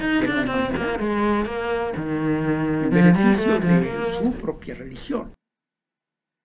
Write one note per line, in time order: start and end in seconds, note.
0.00 0.24 D#4
0.25 0.46 D4
0.46 0.70 C4
0.76 0.99 A#3
0.99 1.45 G#3
1.45 1.93 A#3
1.96 2.91 D#3
2.91 3.15 F3
3.15 3.37 G3
3.37 3.61 A3
3.62 3.82 F3
3.82 4.30 A#3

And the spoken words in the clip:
de la humanidad, en beneficio de su propia religión.